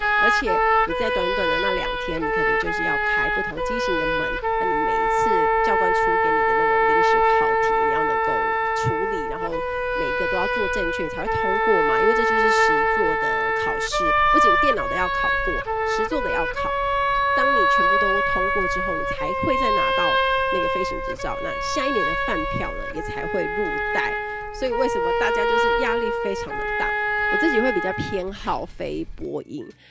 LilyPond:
\new Staff \with { instrumentName = "oboe" } { \time 4/4 \tempo 4 = 68 gis'8 a'8 b'4. a'8 gis'4 | b'4 a'2.~ | a'2~ a'8. b'4~ b'16~ | b'8. a'2. d''16~ |
d''8. cis''4 a'8 b'8 cis''4~ cis''16~ | cis''4.~ cis''16 c''2~ c''16 | cis''2 gis'2 | ais'2 gis'2 | }